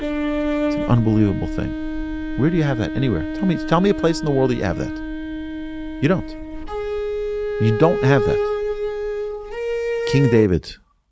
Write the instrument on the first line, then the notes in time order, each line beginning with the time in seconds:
viola
0.00 D4
0.92 D#4
6.67 G#4
9.51 A#4